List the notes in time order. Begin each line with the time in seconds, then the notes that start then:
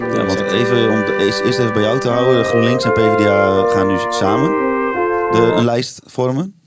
0.00 G3 G4 B4 D5
2.07 C4 C5 D#5
2.48 A#3
2.81 A3 F4 F5
3.54 A#3 A#4 D5
4.22 D#4 G4 C5
4.57 C4
4.94 F4 A4
5.30 F3
5.47 D#4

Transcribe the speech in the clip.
me Ja, neerzetten. want even om de, eerst eerst even bij jou te houden. GroenLinks en PvdA gaan nu samen de, een lijst vormen.